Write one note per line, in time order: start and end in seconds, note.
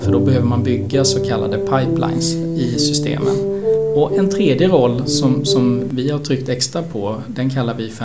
0.01 0.91 G2
0.91 1.82 G3
1.83 2.72 E3
2.72 3.17 D3
3.19 3.61 G3
3.61 4.07 A3
4.09 4.54 G3
4.57 5.03 F#3
5.04 5.45 D3
5.45 5.90 G3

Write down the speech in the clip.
För då behöver man bygga så kallade pipelines i systemen. Och en tredje roll som, som vi har tryckt extra på, den kallar vi för